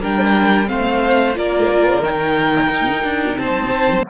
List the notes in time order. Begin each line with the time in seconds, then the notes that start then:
0.00 G3 D4 A#4 G5
0.66 A3 C4 C5 F5
1.34 A#3 F4 A#4 D5
2.02 D#3 D#4 G5
2.70 D#4
3.03 D4
3.37 C4 C5 A5